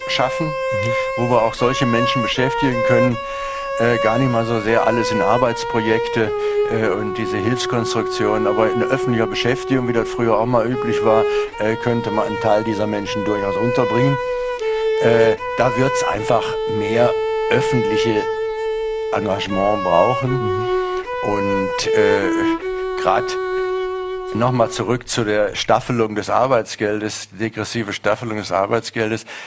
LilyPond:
\new Staff \with { instrumentName = "violin" } { \time 4/4 \tempo 4 = 77 c''2 cis''4 ais'8 c''8 | cis''2 b'4 ais'4 | gis'8. fis'2.~ fis'16~ | fis'4.~ fis'16 gis'4 ais'4~ ais'16~ |
ais'8. b'2 a'4 b'16~ | b'8. a'2.~ a'16~ | a'4 cis''4 fis'4 b'4 | a'8 e'8 fis'2. | }